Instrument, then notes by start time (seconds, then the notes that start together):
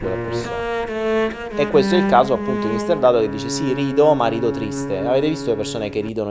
cello
0.01 A#2
0.44 A#3
0.87 A3
1.32 A#3
1.51 G#3
1.72 G3
2.17 G#3
3.06 C#3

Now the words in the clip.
quella persona. E questo è il caso appunto di Mr. Dado che dice sì, rido, ma rido triste. Avete visto le persone che ridono